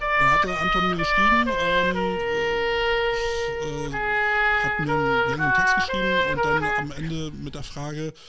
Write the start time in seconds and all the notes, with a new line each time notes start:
0.00 D5
0.46 D#5
0.98 D5
1.45 C5
1.94 A#4
3.92 G#4
4.87 A#4
5.38 F#4
5.88 C5
6.36 A#4
6.60 G#4